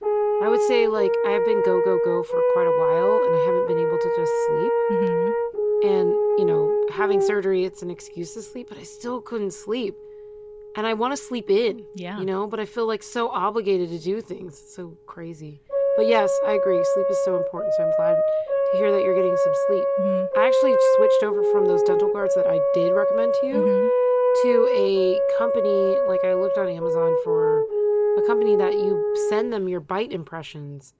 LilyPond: \new Staff \with { instrumentName = "horn" } { \time 4/4 \tempo 4 = 65 gis'4 ais'4. b'4. | ais'2 gis'4. g'8 | gis'1~ | gis'1~ |
gis'4 cis''2 dis''4 | cis''2 c''4 gis'4 | cis''4. b'4. cis''4~ | cis''4 b'8 a'8 gis'2 | }